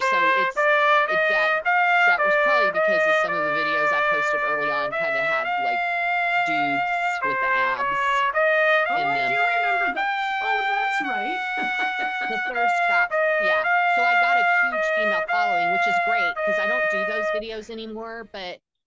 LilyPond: \new Staff \with { instrumentName = "trumpet" } { \time 4/4 \tempo 4 = 110 c''4 d''4 dis''4 f''4 | d''4 dis''4 d''2~ | d''4 e''4 f''2~ | f''4~ f''16 c''4 cis''4 dis''8.~ |
dis''16 f''2 g''4.~ g''16~ | g''16 fis''2~ fis''8. f''4 | dis''4 f''2 dis''4 | f''2 dis''2 | }